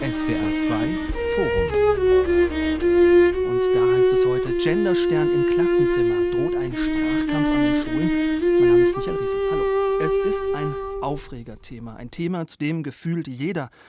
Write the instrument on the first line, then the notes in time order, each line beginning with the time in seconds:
viola
0.00 D#4
1.14 A#4
1.69 G#4
1.96 F#4
2.25 F4
2.50 D#4
2.80 F4
3.33 F#4
4.47 F4
6.71 D#4
7.27 D4
7.86 D#4
8.41 F4
8.93 G4